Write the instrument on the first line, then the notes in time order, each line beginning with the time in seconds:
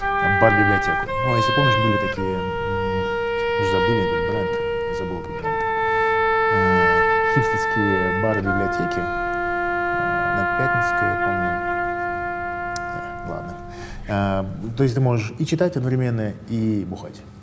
oboe
0.00 G4
1.07 C5
2.16 A#4
5.42 A4
8.43 F4